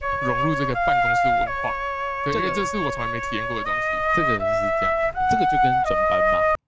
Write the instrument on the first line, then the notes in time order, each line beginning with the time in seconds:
flute
0.01 C#5
0.74 F5
1.46 C#5
3.65 D#5
4.38 E5
5.14 F#5
5.84 D#5